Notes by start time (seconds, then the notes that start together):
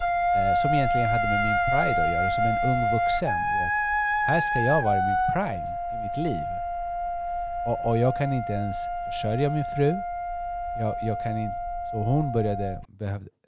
0.00 F5
3.24 G#5
4.82 F#5
5.34 F5